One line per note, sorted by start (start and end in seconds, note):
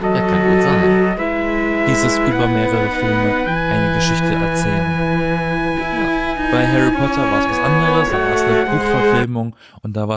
0.00 1.15 F#3
0.00 1.15 F#4
0.00 1.16 A4
0.00 1.17 D#5
1.16 2.31 G#3
1.16 2.90 E4
1.16 6.93 B4
1.16 2.31 E5
2.31 3.45 B3
2.31 3.46 F#5
2.90 3.47 D#4
3.45 5.76 E3
3.45 8.08 E4
3.45 8.08 G#5
5.79 6.36 E4
6.36 6.94 D#4
6.93 7.49 C#4
6.93 8.66 C#5
7.49 8.07 B3
8.08 8.66 A3
8.08 8.66 F#4
8.08 9.24 F#5
8.66 9.24 G#3
8.66 9.24 G#4
8.66 9.24 C5